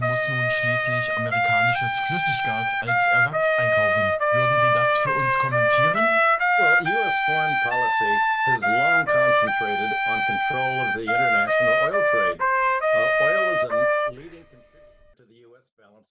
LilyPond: \new Staff \with { instrumentName = "trumpet" } { \time 4/4 \tempo 4 = 136 dis''2. f''4 | g''2~ g''8 f''4 dis''8~ | dis''4. d''2 c''8~ | c''8 d''4 e''4 f''4 g''8~ |
g''4. a''2 f''8~ | f''8 d''4 g''2~ g''8~ | g''4 f''4 dis''4 d''4 | c''4 dis''2 d''4 | }